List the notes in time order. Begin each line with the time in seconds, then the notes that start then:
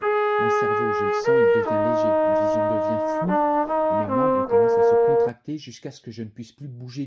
0.01 G#4
1.24 A#4
1.65 D#4
3.28 D4
3.67 D#4
4.07 C4
4.48 A#3